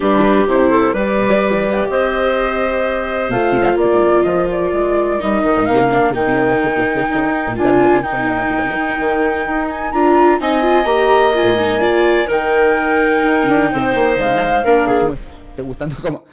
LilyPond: <<
  \new Staff \with { instrumentName = "flute" } { \time 4/4 \tempo 4 = 127 b'4 c''4 d''2 | dis''2. f''4 | d''4 dis''8 d''4. dis''4 | f''4 g''2. |
gis''4 g''2.~ | g''8 gis''8 ais''4 gis''4 ais''4 | gis''2 g''2~ | g''2 f''2 | }
  \new Staff \with { instrumentName = "clarinet" } { \time 4/4 g'4. a'8 b'2 | c''1 | ais'1~ | ais'1~ |
ais'1~ | ais'2 dis''2~ | dis''4 d''4 ais'2~ | ais'4 c''2 ais'8 gis'8 | }
  \new Staff \with { instrumentName = "viola" } { \time 4/4 d'4 e'4 g'2~ | g'2. f'4~ | f'2. dis'4~ | dis'8 d'8 dis'2. |
f'4 dis'2.~ | dis'4 f'4 dis'8 f'8 g'4 | f'8 dis'8 f'4 dis'2~ | dis'2. d'4 | }
  \new Staff \with { instrumentName = "bassoon" } { \time 4/4 g4 c4 g2 | c'2. a4 | ais4 f4 gis4 g8 dis8 | ais4 dis2 dis'4 |
d'4 dis'2 dis4 | dis'4 d'4 c'4 ais4~ | ais2 dis2 | dis'8 d'8 c'8 ais8 gis4 ais4 | }
>>